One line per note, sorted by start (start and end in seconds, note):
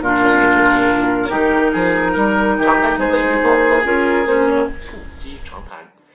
0.00 1.27 A#2
0.00 1.29 D4
0.00 1.29 F4
0.00 2.96 A#4
1.29 1.72 D#3
1.29 3.82 D#4
1.29 1.71 G4
1.72 2.16 F3
1.72 2.12 G#4
2.12 2.58 G3
2.12 2.54 A#4
2.58 2.97 D#3
2.58 2.99 G4
2.97 3.39 G#3
2.97 4.68 G#4
2.97 3.82 C5
3.42 3.84 A#3
3.84 4.25 C#4
3.84 4.26 F4
3.84 4.26 A#4
4.25 4.67 A#3
4.25 4.69 C#4
4.25 4.48 C5
4.48 4.69 C#5